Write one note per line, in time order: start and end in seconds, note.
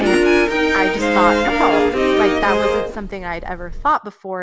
0.00 0.48 D4
0.00 0.48 F4
0.00 0.99 A#4
0.00 0.24 A#5
0.24 0.48 G#5
0.49 0.97 D#4
0.49 1.44 D#4
0.49 0.97 G5
0.97 1.45 G#3
0.97 1.47 C5
0.97 1.96 F5
1.44 1.92 A#3
1.44 1.92 D4
1.44 1.71 A#4
1.71 1.93 G#4
1.92 2.16 C4
1.92 2.41 D#4
1.92 2.41 G4
1.92 2.92 D#5
2.17 2.41 A#3
2.41 2.65 G#3
2.41 2.89 G#4
2.41 2.90 C5
2.65 2.89 A#3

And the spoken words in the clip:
And I just thought, oh, like that wasn't something I'd ever thought before.